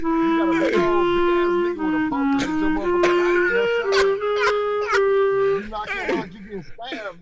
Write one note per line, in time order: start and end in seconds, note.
0.00 0.70 E4
0.70 1.75 F4
1.75 2.10 D#4
2.10 2.43 C#4
2.43 2.78 D#4
2.81 3.49 F4
3.49 3.84 A#4
3.84 4.17 G4
4.17 4.87 G#4
4.91 5.61 G4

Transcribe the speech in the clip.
You got a big old big ass nigga with a poker at your motherfucking wife in her side. You knock him out, you getting stabbed.